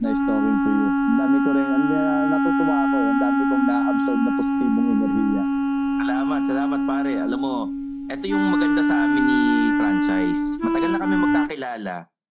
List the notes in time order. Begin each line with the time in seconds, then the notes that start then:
0.00 C#4
8.28 D4
10.59 E4
11.01 D4